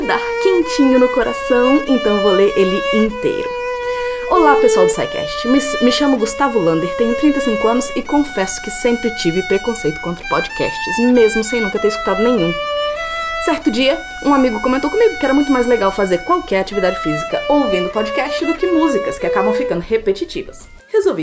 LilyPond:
\new Staff \with { instrumentName = "violin" } { \time 4/4 \tempo 4 = 97 ais'4 b'4 cis''4 d''4 | cis''4 b'2 a'4 | d''2 cis''2~ | cis''4 fis''2.~ |
fis''8 g''8 a''4 g''8 fis''8 e''4 | d''4 e''4 fis''2~ | fis''2. e''4 | d''4 cis''8 d''16 e''16 cis''4 b'4 | }